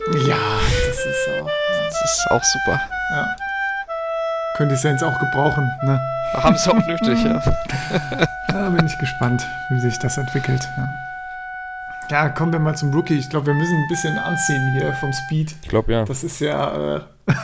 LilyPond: \new Staff \with { instrumentName = "clarinet" } { \time 4/4 \tempo 4 = 125 a'4. b'8 c''4 d''4 | e''8 f''8 g''4 fis''4 g''4 | e''2 fis''2 | e''1 |
fis''1~ | fis''1~ | fis''1 | a''4 g''2. | }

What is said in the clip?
Ja, das ist auch. Ja. Das ist auch super. ja. Können die Saints auch gebrauchen, ne? Haben sie auch nötig, ja. Da bin ich gespannt, wie sich das entwickelt. Ja. Ja, kommen wir mal zum Rookie. Ich glaube, wir müssen ein bisschen anziehen hier vom Speed. Ich glaube ja. Das ist ja, äh,